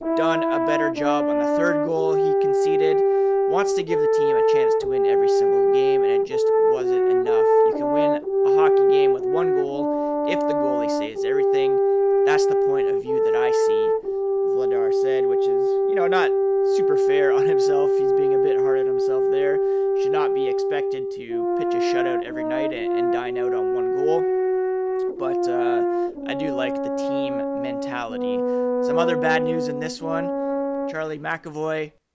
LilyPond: \new Staff \with { instrumentName = "horn" } { \time 4/4 \tempo 4 = 62 e'4 d'4 g'2 | a'4 g'4. a'8 fis'8 a'8 | d'8 g'4 fis'8 d'4. g'8~ | g'4. a'4 g'4.~ |
g'1~ | g'2 f'4 dis'8 f'8 | fis'2 f'4 cis'4~ | cis'4 b2 cis'4 | }